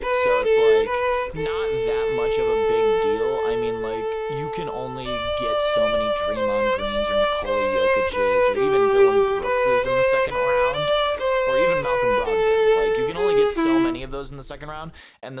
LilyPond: \new Staff \with { instrumentName = "violin" } { \time 4/4 \tempo 4 = 137 b'4 a'4 b'4 a'4~ | a'1~ | a'2.~ a'8 d''8~ | d''2~ d''8 c''4 d''8~ |
d''4 c''4. b'4 g'8~ | g'4. b'4 c''4 b'8~ | b'8 d''4 c''4. b'4 | a'2 gis'4 e'4 | }